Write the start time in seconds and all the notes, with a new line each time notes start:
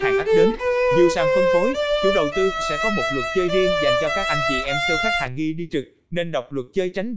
0.00 G4
0.25 A4
0.59 B4
1.15 C5
1.73 D5
2.31 E5
3.48 D5
4.06 E5
4.67 F5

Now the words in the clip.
hàng ách đến. Nhiều sàn phân phối, chủ đầu tư sẽ có một luật chơi riêng dành cho các anh chị em sale khách hàng nghi đi trực, nên đọc luật chơi tránh